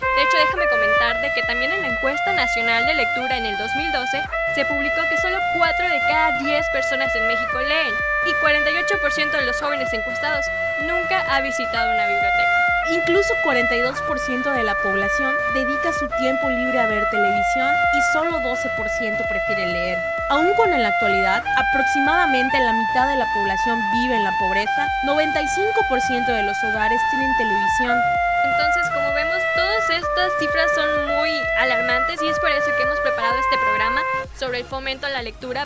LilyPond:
\new Staff \with { instrumentName = "trumpet" } { \time 4/4 \tempo 4 = 56 c''8 d''8 e''4 f''4 g''4 | e''4 f''4 e''4 d''4~ | d''4 e''2 f''4 | e''4 d''2 e''4 |
f''4 e''2 f''4 | g''4 a''2 g''4~ | g''4 a''4 f''4 e''4 | d''4 e''4 d''4 c''4 | }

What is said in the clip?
De hecho, déjame comentar que también en la encuesta nacional de lectura en el 2012 se publicó que solo 4 de cada 10 personas en México leen y 48% de los jóvenes encuestados nunca ha visitado una biblioteca. Incluso 42% de la población dedica su tiempo libre a ver televisión y solo 12% prefiere leer. Aún con en la actualidad, aproximadamente la mitad de la población vive en la pobreza, 95% de los hogares tienen televisión, entonces, como vemos, todas estas cifras son muy alarmantes y es por eso que hemos preparado este programa sobre el fomento a la lectura